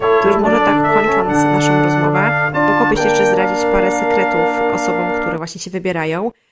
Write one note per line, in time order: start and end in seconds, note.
0.00 0.21 A3
0.00 0.42 E4
0.00 2.53 A4
0.00 0.41 C#5
0.23 0.44 G3
0.42 0.65 F#3
0.42 1.05 D4
0.42 0.83 D5
0.65 0.85 D3
0.83 1.27 A3
0.83 1.25 E5
1.07 1.25 C#4
1.25 2.53 D3
1.25 2.51 D4
1.25 2.12 F#5
2.13 2.53 F5
2.52 2.95 D4
2.52 2.94 F4
2.52 2.94 D5
2.52 2.95 A5
2.94 5.38 A#3
2.94 5.38 D4
2.94 5.37 A#4
2.94 3.38 G5
3.38 5.38 F5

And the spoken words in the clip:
To już może tak kończąc naszą rozmowę, mogłabyś jeszcze zdradzić parę sekretów osobom, które właśnie się wybierają.